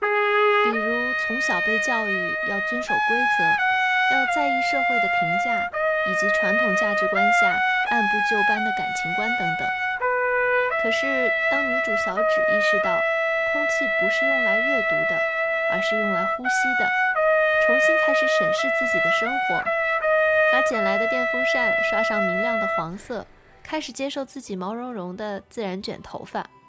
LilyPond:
\new Staff \with { instrumentName = "trumpet" } { \time 4/4 \tempo 4 = 84 gis'4 dis''2. | gis''4 fis''4 f''2 | dis''2 f''8 fis''8 gis''4 | fis''2 b'4 e''4~ |
e''4 dis''4 e''2~ | e''2. fis''4 | dis''2 e''4 fis''8 e''8 | dis''4 e''2. | }